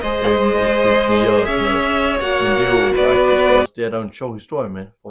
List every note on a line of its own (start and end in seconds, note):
0.00 1.47 G#3
0.00 2.21 G#4
0.00 1.46 C5
0.00 1.44 D#5
1.44 2.19 C#4
1.44 2.93 C#5
1.44 2.17 E5
2.19 2.93 A#3
2.19 3.66 F#4
2.19 2.94 F#5
2.94 3.66 B3
2.94 3.66 B4
2.94 3.66 D5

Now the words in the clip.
øhm, SB4 og sådan noget. Men det er jo faktisk også, det er der jo en sjov historie med fra